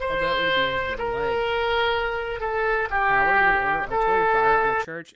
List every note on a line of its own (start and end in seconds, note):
0.00 0.97 C5
0.98 2.40 A#4
2.40 2.88 A4
2.90 3.87 G4
3.90 4.85 A4